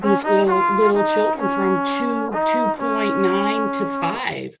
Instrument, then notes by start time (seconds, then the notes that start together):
trombone
0.02 C#4
0.23 D#4
0.47 F4
0.94 D#4
1.38 C#4
2.33 D#4
2.77 C#4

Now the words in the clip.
these little little children from two 2.9 to 5.